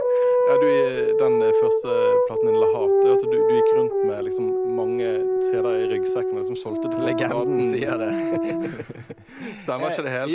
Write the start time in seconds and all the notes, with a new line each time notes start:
0.00 B4
0.94 A4
1.83 B4
2.31 A4
2.76 G4
3.22 A4
3.90 G4
4.16 F#4
6.67 E4
7.32 F#4
7.82 E4